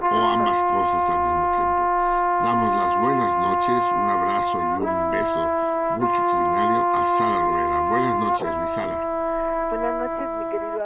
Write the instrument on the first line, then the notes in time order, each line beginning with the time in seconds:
trombone
0.00 F4
4.82 E4
5.99 F4
8.42 E4